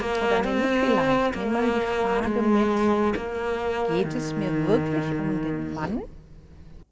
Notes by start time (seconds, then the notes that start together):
0.00 A#3
0.44 C4
1.34 A#3
2.24 G#3
3.15 A#3
4.03 D#3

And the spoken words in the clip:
oder nee, nicht vielleicht, nimm mal die Frage mit, geht es mir wirklich um den Mann,